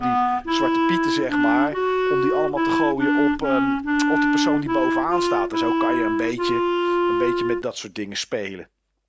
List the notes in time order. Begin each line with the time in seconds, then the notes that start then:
0.00 B3
0.44 E4
1.28 D4
1.71 F#4
2.53 E4
2.95 D4
3.39 C#4
3.83 D4
4.64 E4
5.07 F4
5.49 E4
6.36 F4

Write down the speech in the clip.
die zwarte pieten, zeg maar, om die allemaal te gooien op, um, op de persoon die bovenaan staat. En zo kan je een beetje, een beetje met dat soort dingen spelen.